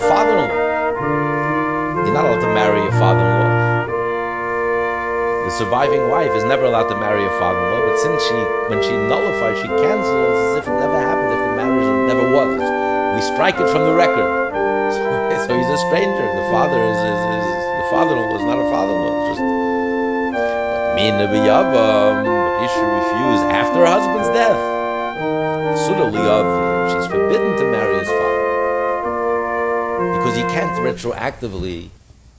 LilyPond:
<<
  \new Staff \with { instrumentName = "trumpet" } { \time 4/4 \tempo 4 = 62 f''4 d''4 c''4 ais'4 | d''2 c''4 d''4~ | d''4 e''4 f''4 d''4 | e''4 g''4 f''4 g''4 |
a''2. ais''4 | a''4 g''2 a''4~ | a''4 g''2 f''4 | dis''2 d''4 c''4 | }
  \new Staff \with { instrumentName = "horn" } { \time 4/4 ais'2 a'4 f'4 | ais'2 c''4 ais'4~ | ais'2 a'4 g'4~ | g'2 c''4 ais'4 |
c''2. d''4 | a'4 d''4 c''2 | d''2 ais'4 a'4 | ais'4 c''4 ais'4.~ ais'16 a'16 | }
  \new Staff \with { instrumentName = "trombone" } { \time 4/4 d'8 dis'8 f'4. dis'8 d'4 | f'1~ | f'4 g'4 c'4 d'4 | c'4 d'4 c'4 d'8 e'8 |
f'1~ | f'2 e'4 f'4~ | f'2 dis'8 d'8 c'4 | g'4 f'2. | }
  \new Staff \with { instrumentName = "tuba" } { \time 4/4 ais4 d8 dis8 f4 ais,4 | ais2 a4 ais4 | a4 g4 a4 b4 | c'4 b4 a4 g4 |
f8 g8 f4 f'8 e'8 d'4 | c'4 ais4 c'4 f'8 e'8 | d'8 c'8 ais4 dis4 f4 | g4 a4 ais4 f4 | }
>>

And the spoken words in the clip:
father-in-law. You're not allowed to marry your father-in-law. The surviving wife is never allowed to marry her father-in-law, but since she, when she nullifies, she cancels as if it never happened, if the marriage never was. It's, we strike it from the record. So, so he's a stranger. The father is, is, is the father-in-law is not a father-in-law. It's just. But mina biyavam, but Isha refused after her husband's death. Asura liyav, she's forbidden to marry his father because he can't retroactively